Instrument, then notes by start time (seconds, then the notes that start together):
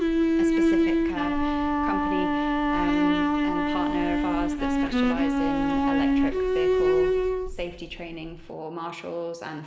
viola
0.00 E4
1.15 D4
4.58 C#4
4.91 B3
5.16 C#4
6.31 F#4